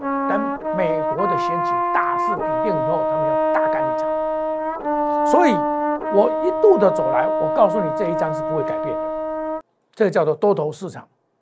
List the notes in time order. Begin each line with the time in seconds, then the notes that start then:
0.00 C#4
0.61 D#4
1.17 F4
2.39 D#4
4.81 D4
6.02 D#4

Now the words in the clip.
等美国的掀起大势底定以后，他们要大干一场。所以，我一度的走来，我告诉你这一章是不会改变的。这个叫做多头市场，